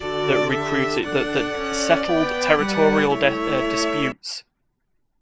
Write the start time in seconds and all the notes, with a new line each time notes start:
0.00 D3 F#4 A4 D5
0.49 G4 E5
1.02 D4 A4 D5 F#5
1.56 C#4
2.06 B3 B4 G5
2.58 G3 F#5
3.06 A3 E4 C#5 E5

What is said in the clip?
that recruited that that settled territorial de- uh, disputes